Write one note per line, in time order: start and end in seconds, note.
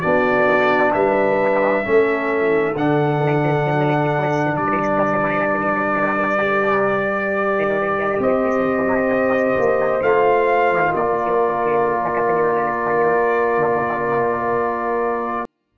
0.00 0.95 B3
0.00 1.83 D4
0.00 0.91 F#4
0.00 0.91 D5
0.93 1.85 G3
0.93 1.84 B4
0.93 2.75 E5
1.83 2.75 A3
1.83 2.74 C#4
1.83 4.59 A4
2.75 4.56 D3
2.75 6.37 D4
2.75 4.56 F#5
4.56 8.19 G3
4.56 8.20 B4
4.56 8.20 D5
6.37 10.01 G4
8.19 9.55 C4
8.19 10.92 C5
8.19 10.02 D#5
9.58 10.01 A#3
10.01 10.92 A3
10.01 15.45 F4
10.01 10.93 F5
10.94 15.45 A#3
10.94 15.45 A#4
10.94 15.45 D5